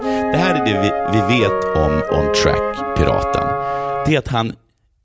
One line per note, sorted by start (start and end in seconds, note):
0.00 0.69 C4
0.00 1.36 G#4
0.00 1.02 D#5
0.00 0.35 G#5
0.35 0.69 F#5
0.70 1.38 C#4
0.70 1.37 F5
1.02 2.04 C#5
1.37 2.07 F#3
1.37 2.06 A#4
1.37 2.74 D#5
2.06 2.77 G#3
2.06 4.10 G#4
2.06 2.73 C5
2.73 3.44 C#4
2.73 4.10 C#5
2.73 4.10 F5
3.44 4.10 C#3